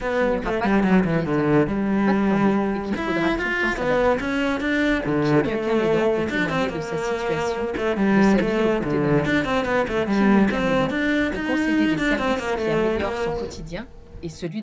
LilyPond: \new Staff \with { instrumentName = "cello" } { \time 4/4 \tempo 4 = 143 b4 a8 g8 fis8 e8 d4 | g2. e'4 | f'4 b4 cis'4 d'4 | d4 a2 d'8 c'8 |
ais2~ ais8 a8 g4 | a4 d4 d'8 c'8 b8 a8 | g4 c'4 d'4 dis'4~ | dis'8 d'8 c'8 ais8 a4 ais4 | }